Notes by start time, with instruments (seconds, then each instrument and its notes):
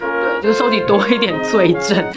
0.00 tuba A#3, trombone C#4, horn F4, trumpet A#4
0.42 tuba A3, trombone F4, horn C5, trumpet C5
0.85 tuba A#3, trumpet C#5
1.06 horn A#4
1.28 tuba C4, trombone D#4, horn G#4, trumpet D#5
1.69 tuba C#4, trombone C#4, trumpet F5
1.92 trombone D#4, trumpet F#5